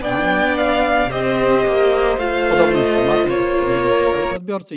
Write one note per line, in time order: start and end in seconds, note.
0.00 1.09 B3
0.00 1.10 D4
0.00 1.10 D5
0.00 0.57 G5
0.57 1.11 F5
1.10 1.65 C4
1.10 2.18 G4
1.10 3.81 C5
1.10 2.19 D#5
1.66 2.17 A#3
2.17 3.27 A3
2.17 4.36 F4
2.17 2.73 F5
2.74 3.28 D#5
3.27 4.36 A#3
3.27 4.37 C#5
3.81 4.35 A#4